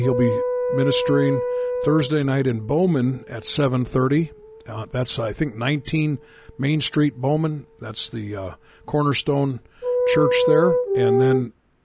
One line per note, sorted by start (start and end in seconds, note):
0.00 2.14 B4
2.14 9.77 A4
9.82 10.86 B4
10.86 11.40 G4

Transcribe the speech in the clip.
He'll be ministering Thursday night in Bowman at seven thirty. Uh, that's I think 19 Main Street, Bowman. That's the uh, Cornerstone Church there, and then